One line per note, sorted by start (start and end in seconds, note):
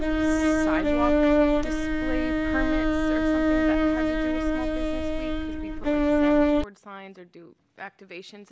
0.00 0.83 D#4
0.83 1.63 D4
1.63 5.80 D#4
5.84 6.64 D4